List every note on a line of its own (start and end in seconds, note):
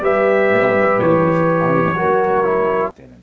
0.00 0.97 G3
0.00 1.95 G4
0.00 1.96 B4
0.00 1.00 E5
1.00 1.94 E3
1.00 2.91 C#5
1.94 2.91 F#3
1.94 2.43 F#4
1.94 2.91 A#4
2.43 2.91 E4